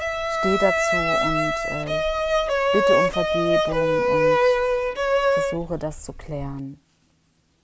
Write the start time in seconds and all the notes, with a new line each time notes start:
0.00 E5
1.87 D#5
2.49 C#5
3.12 D#5
3.71 B4
4.95 C#5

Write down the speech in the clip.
steh dazu und äh, bitte um Vergebung und versuche das zu klären.